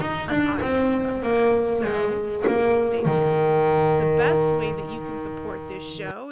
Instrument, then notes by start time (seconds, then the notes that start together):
double bass
0.00 D#4
0.28 D4
0.61 C4
1.22 A#3
1.83 G#3
2.46 A#3
3.05 D#3